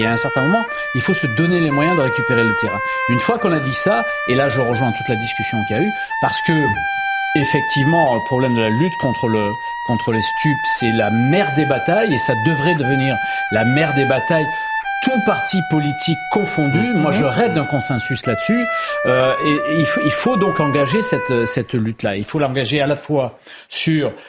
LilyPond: \new Staff \with { instrumentName = "trumpet" } { \time 4/4 \tempo 4 = 89 ais'4 d''4. c''8 ais'4 | c''4 d''2 g''4~ | g''4 a''4 g''4 a''4 | ais''2. a''4 |
g''2 a''4 g''4 | fis''8 g''8 a''4 g''4 fis''4~ | fis''2. e''4 | d''8 cis''8 d''4 cis''4 b'4 | }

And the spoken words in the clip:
Et à un certain moment, il faut se donner les moyens de récupérer le terrain. Une fois qu'on a dit ça, et là je rejoins toute la discussion qu'il y a eu, parce que effectivement, le problème de la lutte contre, le, contre les stupes, c'est la mère des batailles, et ça devrait devenir la mère des batailles tout parti politique confondu. Moi, je rêve d'un consensus là-dessus. Euh, et, il, faut, il, faut, donc engager cette, cette lutte-là. Il faut l'engager à la fois sur